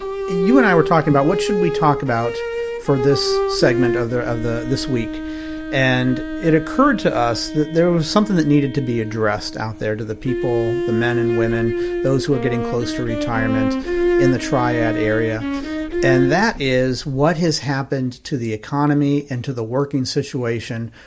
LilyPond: \new Staff \with { instrumentName = "viola" } { \time 4/4 \tempo 4 = 117 g'2 gis'2 | ais'4. gis'8 g'4 f'4 | dis'1~ | dis'1~ |
dis'1 | f'1 | ais4 dis'8 d'8 c'4 f'4 | dis'2 cis'8 dis'8 f'4 | }